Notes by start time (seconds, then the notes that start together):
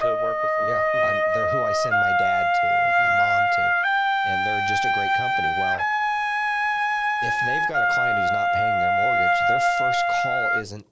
0.00 D#5
1.90 F5
3.83 G5
5.78 G#5
7.72 F5